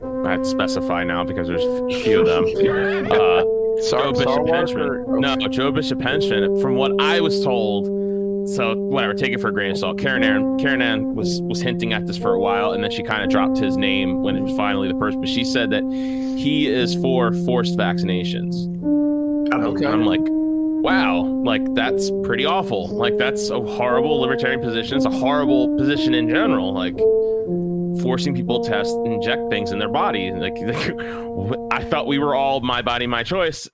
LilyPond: \new Staff \with { instrumentName = "tuba" } { \time 4/4 \tempo 4 = 59 c'4. b8 a8 g8 a4 | b4 c'4 g2~ | g2 c'4 f4 | ais4 c'2.~ |
c'8 f2 d'4 dis'8~ | dis'8 c'4 g4 gis4 ais8~ | ais8 c'8 d'8 dis'8 c'8 a8 f4 | ais1 | }